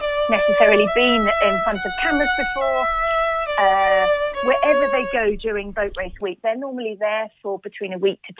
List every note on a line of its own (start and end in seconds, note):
0.00 0.87 D5
0.87 1.74 E5
1.74 2.60 F#5
2.60 3.46 E5
3.46 4.33 D5
4.34 5.21 C#5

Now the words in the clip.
necessarily been in front of cameras before. Uh, wherever they go during boat race week, they're normally there for between a week to